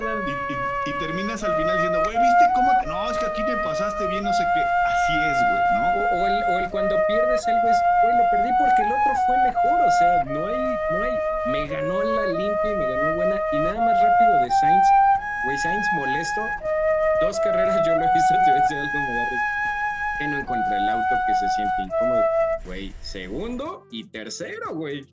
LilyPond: \new Staff \with { instrumentName = "flute" } { \time 4/4 \tempo 4 = 85 cis''2 dis''4 f''8 fis''8 | dis''2 f''2~ | f''4. dis''4 f''4. | fis''8 gis''8 fis''8 f''4 dis''4.~ |
dis''8 cis''4 dis''2 f''8~ | f''8 g''4 gis''2 dis''8~ | dis''8 e''4 fis''4 gis''4.~ | gis''4 fis''2 e''4 | }